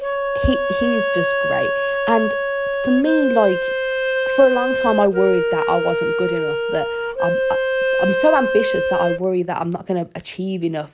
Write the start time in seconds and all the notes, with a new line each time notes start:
0.00 C#5
3.03 C5
5.12 A#4
7.15 C5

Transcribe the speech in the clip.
He he's just great. And for me, like for a long time I worried that I wasn't good enough, that I'm I'm so ambitious that I worry that I'm not going to achieve enough.